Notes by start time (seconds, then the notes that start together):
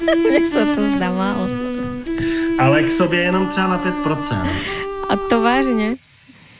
0.00 E4
0.51 D4
0.77 C#4
1.00 B3
2.06 E4
3.09 D4
4.66 G4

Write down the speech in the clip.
Mně se to zdá málo. Ale k sobě jenom třeba na 5%. A to vážně?